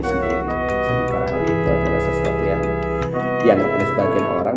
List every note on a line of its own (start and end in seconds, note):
0.00 0.46 A#3
0.00 1.32 F#4
0.00 0.44 C#5
0.00 0.21 F#5
0.21 0.43 E5
0.45 0.86 B3
0.45 4.00 B4
0.45 1.10 D#5
0.86 1.31 B2
1.10 3.10 E5
1.32 3.12 E3
1.32 3.10 G#4
3.12 3.55 B3
3.12 3.57 F#4
3.12 3.55 D#5
3.55 4.00 G#3
3.55 4.45 E4
3.55 3.99 E5
3.99 4.45 A3
3.99 4.45 A4
3.99 4.44 C#5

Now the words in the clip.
sendiri? Sementara hal itu adalah sesuatu yang dianggap oleh sebagian orang